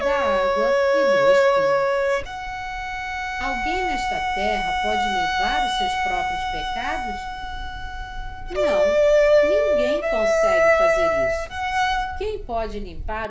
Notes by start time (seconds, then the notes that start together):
0.00 C#5
2.25 F#5
8.55 D5
10.01 E5
11.48 F#5